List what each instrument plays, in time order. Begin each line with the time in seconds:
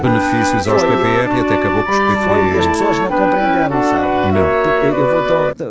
0.00 bassoon B3, clarinet D4, oboe B4, flute G5
0.63 bassoon C4, clarinet G4, oboe E5, flute A5
1.23 bassoon D4, clarinet F#4, oboe D5
1.86 bassoon G3, clarinet G4, flute B5
2.15 clarinet F#4, flute A5
2.48 bassoon A3, clarinet E4
2.78 oboe C#5
3.07 bassoon B3, clarinet D4, oboe B4, flute G5
3.36 bassoon C#4, clarinet E4
3.68 bassoon D4, clarinet F#4, oboe A4, flute F#5
4.01 oboe B4
4.31 bassoon A#3, oboe C#5, flute E5
4.91 bassoon B3, oboe B4, flute D5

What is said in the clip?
benefícios aos foi. PPR e até acabou com os PP. Foi e as pessoas não compreenderam, sabe? Não. Porque eu vou então.